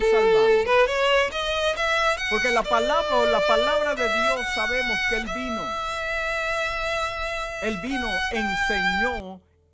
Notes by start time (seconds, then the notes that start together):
0.00 A4
0.65 B4
0.86 C#5
1.31 D#5
1.76 E5
2.17 F#5
2.64 D5
3.97 E5
4.36 F#5
5.26 E5
7.90 F#5
8.34 G5